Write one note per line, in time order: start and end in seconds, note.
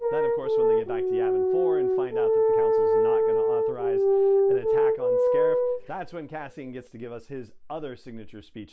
0.00 0.42 A#4
0.44 0.85 A4
0.86 2.10 F#4
2.10 3.77 A4
3.78 4.61 G4
4.61 4.98 A4
4.98 5.81 B4